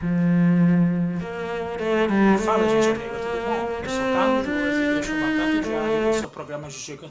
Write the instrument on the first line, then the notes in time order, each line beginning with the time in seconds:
cello
0.01 F3
1.20 A#3
1.79 A3
2.09 G3
2.38 A3
2.95 A#3
3.85 C4
4.44 D4
5.05 D#4
5.63 A3